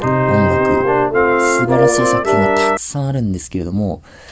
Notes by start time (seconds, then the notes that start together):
0.00 C3 D#4 G4 C5
0.57 C4
0.83 A#3 D4
1.09 A3 C4 F4 F5
1.66 A#3 D5
1.99 C4
2.23 G3 D4 A#4 E5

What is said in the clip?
音楽、素晴らしい作品がたくさんあるんですけれども、